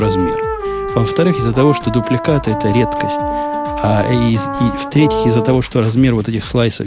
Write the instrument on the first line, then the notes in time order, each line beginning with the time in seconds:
trombone
0.00 A4
0.59 G4
1.56 F4
1.82 E4
2.47 D4
4.32 C#4
4.96 A3